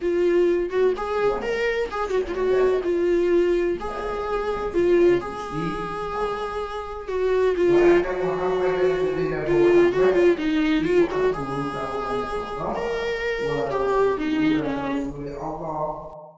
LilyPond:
\new Staff \with { instrumentName = "viola" } { \time 4/4 \tempo 4 = 127 f'4. fis'8 gis'4 ais'4 | gis'8 fis'16 f'16 fis'4 f'2 | gis'2 f'4 gis'4~ | gis'2. fis'4 |
f'4 fis'2. | f'4 fis'8 f'8 dis'4 f'8 fis'8 | gis'2. ais'4~ | ais'4 g'4 dis'4 cis'4 | }